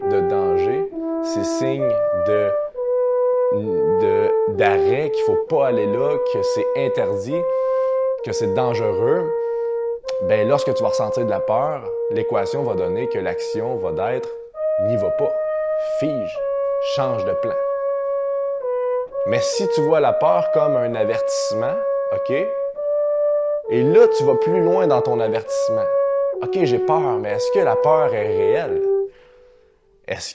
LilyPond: \new Staff \with { instrumentName = "horn" } { \time 4/4 \tempo 4 = 66 g'4 e'4 d''4 b'4 | a'4 g'8 a'8 b'2 | c''4 ais'2 c''4~ | c''4 ais'2. |
dis''2 cis''2~ | cis''8 b'8 cis''8 ais'8 dis''4 cis''4~ | cis''4 d''4 a'2 | cis''4 fis'4 b'4 a'8 g'8 | }